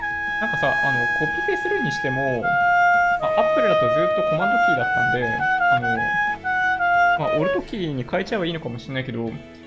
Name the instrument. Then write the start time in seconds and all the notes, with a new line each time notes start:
clarinet
0.00 G#5
2.41 F5
3.19 D#5
4.38 F5
4.78 F#5
5.20 G#5
5.39 F#5
5.58 F5
5.81 F#5
5.96 G#5
6.43 F#5
6.77 F5
7.21 D#5
7.40 C#5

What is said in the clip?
なんかさ、あの、コピペするにしても、まあ、Apple だとずっとコマンドキーだったんで、あの、まあ、オルトキーに変えちゃえばいいのかもしれないけど、